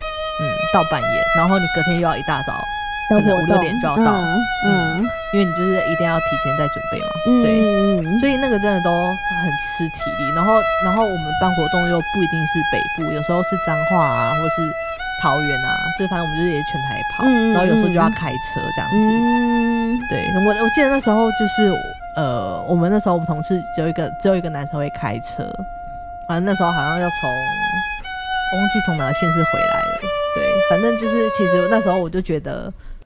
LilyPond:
\new Staff \with { instrumentName = "violin" } { \time 4/4 \tempo 4 = 60 dis''4 e''8 fis''8 gis''2 | fis''4 e''2 dis''4 | gis''2 e''4 fis''4 | gis''4 e''2 fis''4 |
gis''2 a''2 | gis''4 fis''4 f''2~ | f''2~ f''8 fis''8 gis''4 | fis''4 e''4 d''4 cis''4 | }